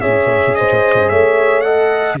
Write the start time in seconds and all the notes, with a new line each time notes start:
0.00 C#4 G#4 C#5 E5
0.55 C5 D#5
1.09 A3 C#5 E5
1.61 A4 D#5 F#5